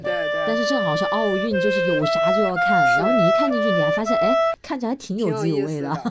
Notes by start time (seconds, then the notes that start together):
0.03 D5
1.51 C5
2.00 E5
2.54 F5
3.02 E5
3.49 D5
4.04 E5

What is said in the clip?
对对对。但是正好是奥运，就是有啥就要看。然后你一看进去，你还发现，哎，看着还挺有滋有味的，